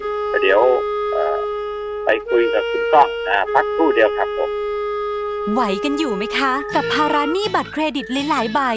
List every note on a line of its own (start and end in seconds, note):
0.00 2.25 G#4
2.25 3.39 A#4
3.43 6.79 G#4
6.79 7.35 A#4